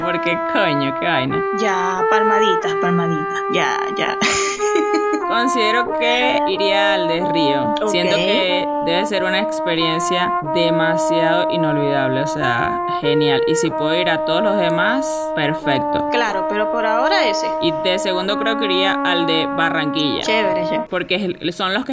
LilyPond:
\new Staff \with { instrumentName = "trombone" } { \time 4/4 \tempo 4 = 92 e'2 g'4 a'4 | g'2. gis'4 | f'4 dis'8 d'8 dis'4 d'4 | dis'4 d'4 dis'4 f'4 |
dis'2. f'4 | ais'4 dis'2. | d'4 dis'2. | cis'2. dis'4 | }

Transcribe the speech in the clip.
porque coño, qué vaina. Ya, palmaditas, palmaditas. Ya, ya. Considero que iría al de Río. Ok. Siento que debe ser una experiencia demasiado inolvidable, o sea, genial. Y si puedo ir a todos los demás, perfecto. Claro, pero por ahora ese. Y de segundo creo que iría al de Barranquilla. Chévere, chévere. Porque son los que